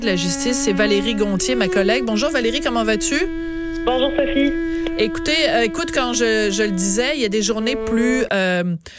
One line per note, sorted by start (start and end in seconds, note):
0.01 1.38 C#4
1.38 2.07 F#4
2.09 7.58 E4
7.58 8.27 A3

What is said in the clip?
de la justice. C'est Valérie Gontier, ma collègue. Bonjour Valérie, comment vas-tu? Bonjour Sophie. Écoutez, euh, écoute, quand je, je, le disais, il y a des journées plus euh,